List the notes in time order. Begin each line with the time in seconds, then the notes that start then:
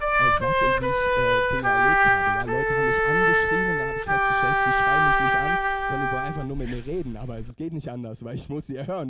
0.00 D5
0.40 C5
0.81 B4
1.63 G4
2.46 A4
4.06 G4